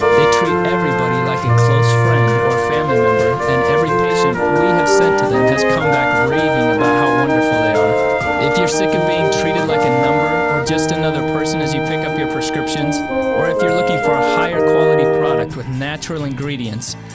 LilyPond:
<<
  \new Staff \with { instrumentName = "trumpet" } { \time 4/4 \tempo 4 = 124 d''4 c''2 d''4~ | d''2 c''4 d''4 | c''4 ais'2 dis''4 | f''4 g''4 gis''4 g''4 |
f''2 g''2 | f''2 g''2~ | g''1 | f''2 dis''2 | }
  \new Staff \with { instrumentName = "horn" } { \time 4/4 ais'4 a'2 ais'4~ | ais'2 c''4 ais'4 | a'4 f'4 g'4. c''8 | ais'1 |
c''4 ais'2.~ | ais'1~ | ais'2. c''4~ | c''4 ais'8 gis'8 g'2 | }
  \new Staff \with { instrumentName = "trombone" } { \time 4/4 f'1~ | f'1~ | f'4 d'2 dis'8 gis'8 | d'4 dis'4 f'4 dis'4~ |
dis'4 d'4 dis'2 | d'2 dis'2~ | dis'1~ | dis'4 d'4 ais2 | }
  \new Staff \with { instrumentName = "tuba" } { \time 4/4 ais4 f2 ais,4~ | ais,4 ais4 a4 ais4 | f4 ais4 g4 c'4 | ais4 dis'4 d'4 dis'4 |
a4 ais4 dis8 f8 g4 | ais2 dis2~ | dis4 dis'4. d'8 c'8 ais8 | gis4 ais4 dis2 | }
>>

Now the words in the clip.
They treat everybody like a close friend or family member, and every patient we have sent to them has come back raving about how wonderful they are. If you're sick of being treated like a number or just another person as you pick up your prescriptions, or if you're looking for a higher quality product with natural ingredients